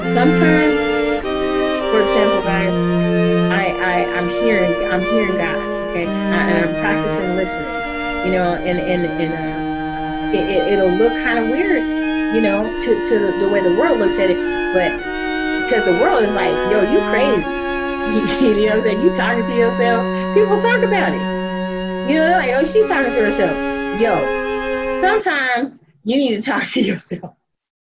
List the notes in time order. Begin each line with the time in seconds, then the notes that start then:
0.00 F3 C4 A4 F5
0.60 A#3 D4
1.22 C4 D#4 G4 D#5
1.79 G4 A#4 D5
2.42 F3 F4 D#5
3.02 A4
3.61 A#3 A#4 D5
4.80 G#3
6.00 G3 D#4 D#5
6.65 D#3
7.20 A#3 F5
7.83 D4
8.42 D#3 D#4 G5
10.83 D#4
12.01 G#5
12.60 D4 F4 A#5
14.44 G#5
14.98 D#4 F#4 F#5
15.61 A#3
16.18 B3 D#5 G#5
16.83 G#3
17.41 C#4 F4 C#5
18.61 F#3 F#4 A#5
22.80 C#4 G#4 G#5
23.98 C4 C5